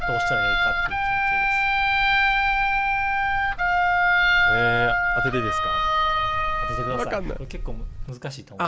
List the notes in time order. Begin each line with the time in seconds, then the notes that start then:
0.00 F5
0.90 G5
3.57 F5
5.31 D#5